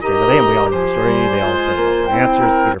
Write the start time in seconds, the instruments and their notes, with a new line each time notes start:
0.00 bassoon D#3, clarinet G4, oboe D#5, flute A#5
0.70 bassoon F3, oboe C5, flute G#5
1.04 bassoon G3
1.39 bassoon G#3, clarinet F4
1.76 bassoon A#3
2.05 bassoon C4, clarinet E4, flute G5
2.40 oboe A#4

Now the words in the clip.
say that I am? We all know the story. They all say all their answers. Peter